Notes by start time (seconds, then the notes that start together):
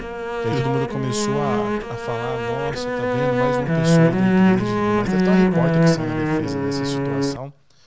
0.00 A#3
0.89 G#3
1.81 A#3
2.74 B3
3.67 E3
4.12 F#3
4.59 G#3
5.06 F#3
5.52 E3
5.98 D#3
6.43 C#3